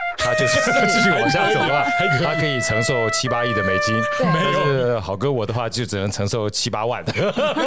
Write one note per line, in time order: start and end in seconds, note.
0.00 0.13 F5
0.19 0.67 D#5
0.67 1.17 F5
1.17 1.68 G5
1.68 2.19 F5
2.21 3.24 E5
3.25 4.24 D5
4.24 4.76 C5